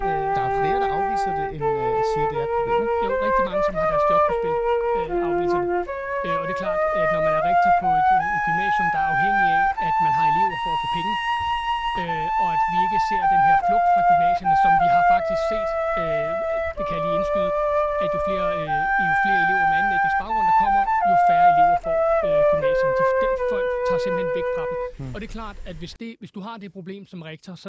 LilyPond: \new Staff \with { instrumentName = "flute" } { \time 4/4 \tempo 4 = 77 g'2 a'4 ais'4 | c''8 d''16 dis''16 d''8 ais'4 f'4 cis''8~ | cis''8 dis''4 f''8 fis''8 gis''4 g''8~ | g''8 a''4 ais''2 a''8~ |
a''4 g''8 f''4 g''8 f''8 e''8~ | e''4. d''2~ d''8 | g''2 a''8 g''16 a''16 f''4 | e''8 d''8 c''4 b'2 | }